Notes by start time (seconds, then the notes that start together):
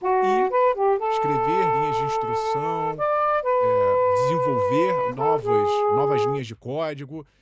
0.01 F#4
0.49 B4
0.74 G4
0.98 A4
2.97 D5
3.42 B4
5.16 A4
5.42 G#4